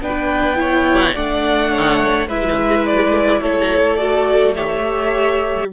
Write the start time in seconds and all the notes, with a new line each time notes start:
0.00 B3 D4 B4 G5
0.55 E4 C#5
1.15 A3 D4 D5 F#5
1.71 C#5
2.27 G#3 E4 B4 E5
2.86 D5
3.41 A3 A4 C#5
3.96 F#4 D5
4.54 G4 C#5 E5